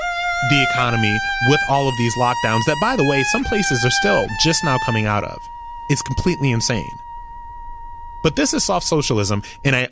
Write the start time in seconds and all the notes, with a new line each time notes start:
0.00 F5
0.87 G5
1.73 A#5
2.98 G#5
3.42 G5
4.28 A5
5.12 A#5